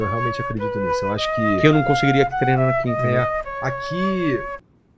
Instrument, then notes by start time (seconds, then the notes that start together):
flute
0.00 C#5
0.58 B4
1.15 D#5
1.72 F5
2.29 F#5
2.56 E5
2.85 D#5
3.44 C#5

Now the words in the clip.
Eu realmente acredito nisso. Eu acho que. Que eu não conseguiria aqui treinar na quinta. né? É, aqui.